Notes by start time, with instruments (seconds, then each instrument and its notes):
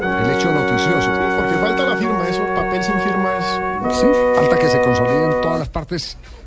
0.00 tuba F#3, trombone C#4, horn A#4, trumpet F#5
2.02 trombone F#4, trumpet C#5
3.81 tuba B3, horn B4, trumpet D#5